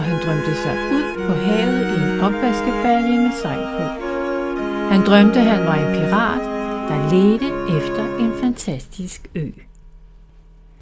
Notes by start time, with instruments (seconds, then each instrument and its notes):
0.00 cello G#3, clarinet F4 B4, violin G#5
1.13 cello F#3, clarinet A#4, violin F#5
1.73 clarinet D#4
2.30 cello G#3, violin F5
2.84 cello A#3, clarinet C#4
3.40 clarinet C4, violin D#5
3.98 clarinet C#4 F4, violin C#5
4.55 cello G#3, violin D#5
5.12 cello F#3, clarinet A#4
6.24 cello G#3, clarinet C4 G#4
6.81 clarinet F#4
7.37 cello C#3, clarinet G#3 F4, violin C#5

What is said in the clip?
han drømte sig ud på havet i en opvaskebalje med sejl på. Han drømte, han var en pirat, der ledte efter en fantastisk ø.